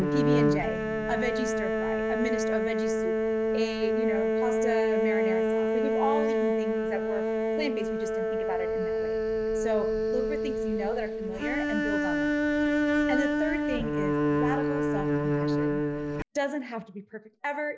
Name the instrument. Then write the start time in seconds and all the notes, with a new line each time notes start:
cello
0.00 D3
0.61 A3
11.39 D4
13.79 D3